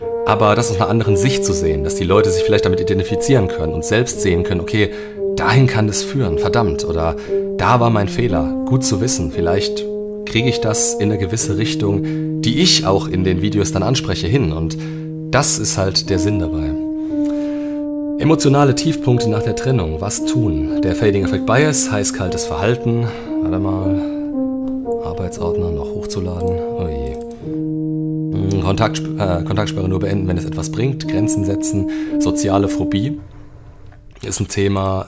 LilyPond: \new Staff \with { instrumentName = "tuba" } { \time 4/4 \tempo 4 = 58 ais4 g4 a4 ais4 | gis4 g4 gis4 g8 f8 | c'4 gis4 ais4 dis4~ | dis2.~ dis8 dis'8~ |
dis'8 d'2 ais4 dis'8 | d'8 c'4 ais4 dis'8 d'8 c'8 | ais8 gis4 ais4 dis4.~ | dis2 dis'4 d'4 | }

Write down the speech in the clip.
aber das aus einer anderen Sicht zu sehen, dass die Leute sich vielleicht damit identifizieren können und selbst sehen können, okay, dahin kann das führen, verdammt, oder da war mein Fehler, gut zu wissen, vielleicht kriege ich das in eine gewisse Richtung, die ich auch in den Videos dann anspreche, hin und das ist halt der Sinn dabei. Emotionale Tiefpunkte nach der Trennung. Was tun? Der Fading Effect Bias, heiß-kaltes Verhalten. Warte mal. Arbeitsordner noch hochzuladen. Oh je. Hm, Kontakt, äh, Kontaktsperre nur beenden, wenn es etwas bringt. Grenzen setzen. Soziale Phobie ist ein Thema.